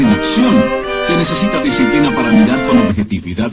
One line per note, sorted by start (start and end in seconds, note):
0.00 0.40 D#4
0.00 1.66 G4
0.00 0.42 A#4
0.00 0.84 D#5
0.40 0.82 C4
0.40 0.83 C5
0.83 1.26 B3
0.83 1.25 D5
0.83 1.23 G5
1.23 1.67 C4
1.23 1.65 C5
1.23 1.65 D#5
1.65 2.09 D4
1.65 2.08 F4
1.65 2.49 A#4
1.65 2.06 F5
2.06 2.50 D#4
2.06 2.30 D#4
2.06 2.47 G5
2.30 2.49 D4
2.49 2.92 A3
2.49 2.91 C4
2.49 2.92 C5
2.49 2.70 F5
2.71 2.92 D#5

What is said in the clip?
en acción. Se necesita disciplina para mirar con objetividad